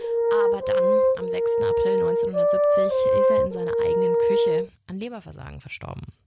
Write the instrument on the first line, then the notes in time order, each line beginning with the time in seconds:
horn
0.00 A#4
0.60 C5
1.18 A#4
2.33 D5
2.90 C5
3.51 A#4